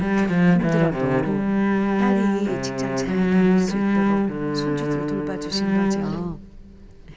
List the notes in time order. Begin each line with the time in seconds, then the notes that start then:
0.00 G3
0.28 F3
0.62 E3
0.92 C3
1.24 G3
2.48 C3
3.06 F#3
3.70 G3
4.28 D3
5.50 G3